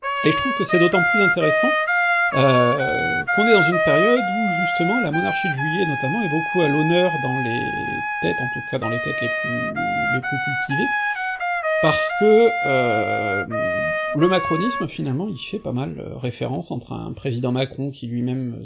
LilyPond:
\new Staff \with { instrumentName = "trumpet" } { \time 4/4 \tempo 4 = 129 cis''4. dis''8 f''4 dis''4 | f''4 cis''4 fis''4 f''4 | dis''4 f''2 g''4 | gis''1~ |
gis''2. dis''4~ | dis''4 f''4 fis''4 gis''4 | fis''8 f''8 dis''4 f''2~ | f''4 dis''4. cis''4. | }